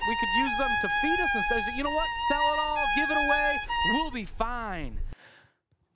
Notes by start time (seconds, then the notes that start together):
0.00 A#5
0.46 G#5
1.84 A#5
2.75 G#5
3.67 A#5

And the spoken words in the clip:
We could use them to feed us instead of, you know what, sell it all, give it away, we'll be fine.